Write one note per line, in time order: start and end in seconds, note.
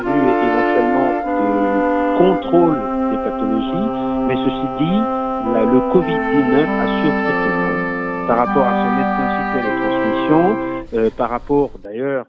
0.00 1.23 D4
0.00 1.20 F4
0.00 1.24 A4
0.00 2.44 F5
1.23 2.40 B3
1.23 2.43 D4
1.23 6.00 G4
2.40 3.60 C4
2.40 8.43 C4
2.40 7.23 E5
3.65 4.85 C3
4.86 5.42 C4
5.42 6.03 B3
6.00 6.65 A3
6.00 8.40 A4
6.65 7.25 G3
7.23 8.44 F3
7.23 9.63 D5
8.44 9.62 G3
8.44 9.64 B3
8.44 10.85 G4
9.62 10.82 C3
9.62 10.85 E4
9.62 10.83 C5